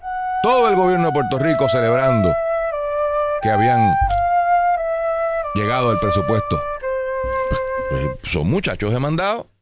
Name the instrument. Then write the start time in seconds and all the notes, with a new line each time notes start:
flute
0.00 F#5
1.35 E5
2.71 D5
3.40 G5
4.08 F5
4.77 E5
5.42 D5
6.82 C5